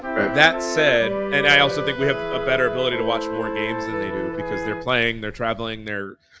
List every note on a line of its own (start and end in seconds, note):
0.00 0.97 C4
0.00 0.50 E4
0.00 0.50 G4
0.00 0.97 E5
0.51 1.00 F4
0.51 0.99 A4
0.97 1.47 G3
0.97 1.97 G4
0.97 3.42 B4
0.97 1.94 D5
1.47 1.95 F3
1.95 2.90 E3
1.95 2.92 G#4
1.95 2.91 E5
2.90 3.86 A3
2.90 4.85 E4
2.90 3.88 C5
3.42 4.38 A4
3.89 4.85 E3
3.89 4.87 B4
4.38 4.86 G#4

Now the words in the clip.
Right. That said, and I also think we have a better ability to watch more games than they do because they're playing, they're traveling, they're